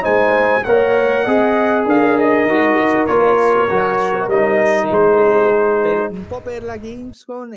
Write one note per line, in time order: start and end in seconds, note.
0.00 0.64 G#3
0.00 0.61 D#4
0.00 0.63 C5
0.00 0.63 G#5
0.63 1.26 A#3
0.63 1.26 A#4
0.63 1.23 C#5
0.63 1.85 F#5
1.23 1.85 C4
1.23 2.47 G#4
1.23 1.84 D#5
1.84 2.45 D4
1.84 4.87 A#4
1.84 2.18 F5
2.18 3.06 D#5
2.45 3.06 D#4
2.45 3.07 F#4
3.06 3.69 A#3
3.06 3.68 F4
3.06 4.27 C#5
3.70 4.27 F#3
3.70 4.30 F#4
4.27 4.88 G3
4.27 6.13 D#4
4.27 4.90 D#5
4.90 6.12 G#3
4.90 6.11 G#4
4.90 6.13 C5